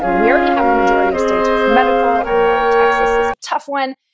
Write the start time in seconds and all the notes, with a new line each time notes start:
0.00 C#4 F4 G#4 F5
0.56 F#4 A#4
1.11 C4 G#4 C5 D#5
1.68 F5
2.21 A#3 A#4 C#5 G5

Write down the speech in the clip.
I mean, we already have the majority of states with medical. I know Texas is a tough one,